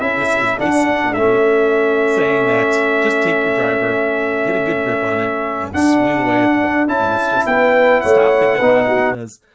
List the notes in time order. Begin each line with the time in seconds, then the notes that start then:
0.00 C#4 E4 A4 E5
0.57 D4 F#5
1.13 A3 C#4 E5
5.73 D4 F#5
6.87 C#4 E4 A5
7.45 B3 B4 G5
8.00 A3 C#5 F#5
8.55 B3 D#4 B4
8.87 F#4